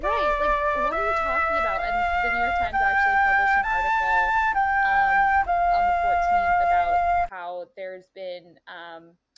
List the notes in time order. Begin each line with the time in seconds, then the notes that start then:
0.02 D5
0.91 E5
1.78 F5
2.72 G5
3.62 A5
4.54 G5
5.45 F5